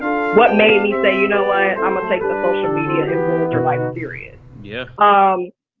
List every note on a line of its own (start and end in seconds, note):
0.00 0.43 D4
0.00 0.45 F4
0.00 0.43 A4
0.00 0.44 F5
0.43 0.89 B3
0.43 0.88 D4
0.43 1.52 G4
0.43 0.66 G5
0.67 0.88 F5
0.88 1.30 C4
0.88 1.31 C4
0.88 1.31 E5
1.30 1.75 G3
1.30 1.74 B3
1.30 1.74 D5
1.53 1.74 F4
1.75 1.97 A3
1.75 1.99 C4
1.75 1.96 E4
1.75 2.18 C5
1.96 2.18 F#3
1.96 2.20 A3
1.96 2.39 A4
2.19 2.63 G3
2.19 2.85 D4
2.19 2.63 B4
2.41 2.83 G4
2.63 3.06 D3
2.63 3.06 A4
2.83 3.07 C4
2.83 3.27 F#4
3.06 3.49 E3
3.06 3.94 B3
3.06 3.50 G4
3.29 3.73 E4
3.51 3.95 B2
3.51 3.94 F#4
3.75 3.97 D#4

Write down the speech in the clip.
What made me say, you know what, I'm gonna take the social media influencer life serious? Yeah. Um,